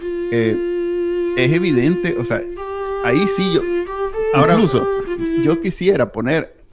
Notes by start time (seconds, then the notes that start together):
0.00 F4
2.56 G4
3.60 F4
3.86 G4
4.13 A4
4.65 G4
5.06 F4
5.18 E4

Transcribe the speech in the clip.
Eh, es evidente, o sea, ahí sí yo, Ahora, incluso yo quisiera poner